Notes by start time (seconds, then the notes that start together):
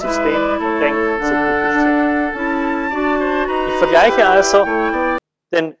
0.00 G#3 E4 B4 E5
0.31 D5
0.59 A3 A4 C#5
1.18 D3 D4 F#5
1.74 D4
2.32 C#4 E4 A5
2.89 D4 F#4 D5
3.19 C5
3.47 D#4 B4 A#5
4.05 E4 G4 G5
4.62 A3 E4 C#5
4.91 B3 D5